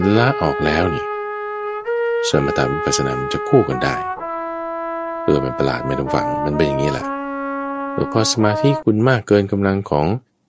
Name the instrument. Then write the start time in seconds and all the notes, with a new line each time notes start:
trombone
0.00 G#4
1.84 A#4
2.32 G#4
3.70 F#4
4.19 E4
6.05 D4
6.51 D#4
6.98 C#4
8.39 D#4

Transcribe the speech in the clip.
ละออกแล้วนี่สมถะวิปัสสนามันจะคู่กันได้เออมันประหลาดไม่ต้องฟัง มันเป็นอย่างนี้แหละเออพอสมาธิคุณมากเกินกำลังของ